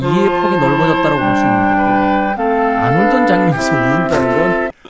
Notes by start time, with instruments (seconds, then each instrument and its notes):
0.00 bassoon F3, clarinet F4, oboe C5, flute A5
0.58 clarinet E4
1.14 clarinet D4, flute G5
1.20 bassoon G3
1.77 oboe B4
2.36 bassoon A3, clarinet C4, oboe A4, flute F5
2.94 bassoon B3, clarinet D4
3.50 bassoon C4, clarinet E4, oboe G4, flute E5
4.10 clarinet F4, oboe A4